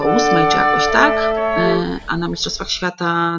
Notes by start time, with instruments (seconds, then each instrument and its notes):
0.00 bassoon D3, clarinet A4, oboe D5, flute F#5
0.89 bassoon A3, flute E5
1.35 oboe C#5
1.61 clarinet G4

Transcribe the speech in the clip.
o ósmej czy jakoś tak, e, a na Mistrzostwach Świata